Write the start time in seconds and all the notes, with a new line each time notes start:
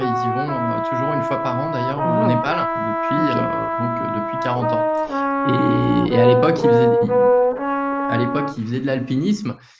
0.00 F#4
0.47 E4
1.97 D#4
2.47 E4
4.60 D#4
5.09 C#4
6.09 B3
6.59 A#3
7.06 B3
7.56 C#4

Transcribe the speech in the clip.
et ils y vont euh, toujours une fois par an d'ailleurs au Népal depuis, euh, donc, depuis 40 ans. Et, à l'époque, ils faisaient, à l'époque, ils faisaient de l'alpinisme